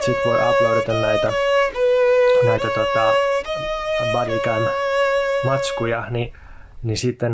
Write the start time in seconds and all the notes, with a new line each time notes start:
0.00 C#5
0.89 D#5
1.28 C#5
1.74 B4
2.58 C#5
3.45 D#5
4.28 C#5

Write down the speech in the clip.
sitten voi uploadata näitä, näitä tota bodycam matskuja, niin niin sitten